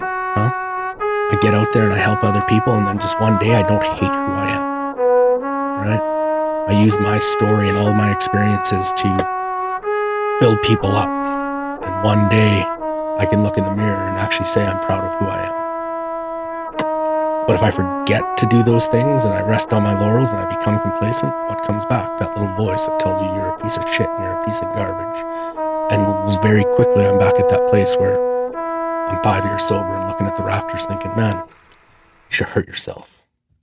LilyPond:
\new Staff \with { instrumentName = "trombone" } { \time 4/4 \tempo 4 = 61 fis'4 gis'4 fis'4 e'8 dis'8 | cis'4 b8 cis'8 dis'4 gis'4 | fis'2 gis'4 cis'4 | e'4 dis'4 e'2~ |
e'4 dis'4 cis'8 fis'8 dis'4 | e'2. dis'4 | e'2 dis'4 b4~ | b4 e'2. | }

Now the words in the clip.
Well, I get out there and I help other people, and then just one day I don't hate who I am. Right? I use my story and all my experiences to build people up. And one day I can look in the mirror and actually say I'm proud of who I am. But if I forget to do those things and I rest on my laurels and I become complacent, what comes back? That little voice that tells you you're a piece of shit and you're a piece of garbage. And very quickly I'm back at that place where I'm five years sober and looking at the rafters thinking, man, you should hurt yourself.